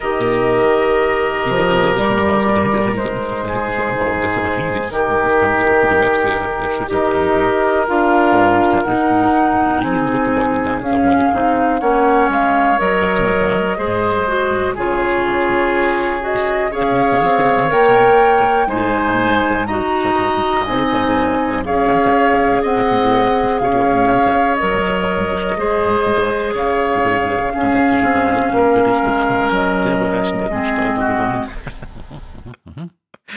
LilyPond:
<<
  \new Staff \with { instrumentName = "flute" } { \time 4/4 \tempo 4 = 61 dis''2 d''4 c''4~ | c''4 ais'2 dis''4 | f''4 fis''4 gis''4 f''4 | fis''8 f''8 dis''2 cis''4~ |
cis''8 dis''8 f''4 g''4 gis''4 | ais''4 gis''4 f''4 fis''4 | f''4 dis''2 f''4~ | f''2 dis''2 | }
  \new Staff \with { instrumentName = "oboe" } { \time 4/4 ais'2.~ ais'8 gis'8~ | gis'4 g'2 ais'4~ | ais'2 gis'2 | cis''2 c''4 gis'4~ |
gis'4 cis''2 c''4 | dis''2 cis''4 dis''4 | cis''2 c''4 cis''4 | gis'4 ais'2 gis'8 fis'8 | }
  \new Staff \with { instrumentName = "clarinet" } { \time 4/4 g'2. dis'4~ | dis'2. g'4 | f'4 dis'2 cis'8 dis'8 | cis'4 ais'4 gis'8 fis'8 f'4~ |
f'8 fis'8 gis'4 ais'4 dis'4 | fis'4 dis'4 gis'2~ | gis'4 ais'4 gis'2 | cis'2. c'4 | }
  \new Staff \with { instrumentName = "bassoon" } { \time 4/4 dis4. f8 g4 gis4 | gis,4 dis2 dis'4 | d'4 dis'4 c'4 cis'8 c'8 | ais8 gis8 fis4 gis4 cis4~ |
cis4 cis'8 c'8 ais4 gis4 | dis'4 c'4 cis'4 c'4 | cis'4 fis4 gis4 cis4 | cis'8 c'8 ais8 gis8 fis4 gis4 | }
>>